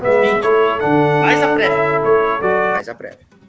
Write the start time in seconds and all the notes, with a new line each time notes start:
0.00 G#3 B3 B4 E5
0.42 A3 E4 A4 C#5
0.80 D3 D4 F#5
1.21 D4
1.60 C#4 E4 E5
2.03 A3 C#5
2.41 F#3 F#4 D5